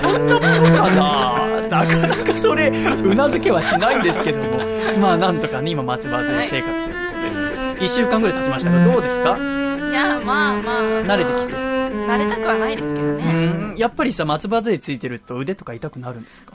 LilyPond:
\new Staff \with { instrumentName = "cello" } { \time 4/4 \tempo 4 = 141 d4 e4 fis8 gis8 a4 | e4 a,2.~ | a,4 a2.~ | a2~ a16 d'4 e'8.~ |
e'16 f'8 e'8 d'8 c'8 b4 c'8.~ | c'16 f8. b4 cis'4 d'4 | gis4 a4 b4 c'4 | gis4 a4 d4 e4 | }